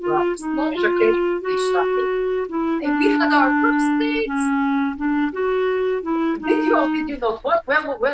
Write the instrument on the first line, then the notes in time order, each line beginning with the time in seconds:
clarinet
0.00 F4
0.39 D#4
0.73 F4
1.41 F#4
2.48 E4
2.80 D4
4.25 C#4
4.96 D4
5.32 F#4
6.02 E4
6.39 D#4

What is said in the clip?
very small okay. We had our first dates. Did you or did you not? What, where, where